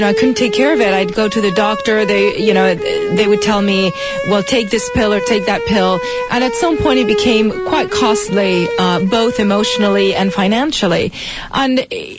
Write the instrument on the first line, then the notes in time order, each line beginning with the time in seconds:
violin
0.00 A4
0.36 G#4
1.17 C#5
1.96 B4
2.38 A4
2.78 G#4
3.54 C#5
4.74 B4
5.53 A#4
5.90 B4
6.31 A#4
6.70 G#4
7.51 F#4
7.89 G#4
8.26 A#4
9.06 B4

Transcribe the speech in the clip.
know, I couldn't take care of it. I'd go to the doctor. They, you know, they would tell me, well, take this pill or take that pill, and at some point it became quite costly, uh, both emotionally and financially, and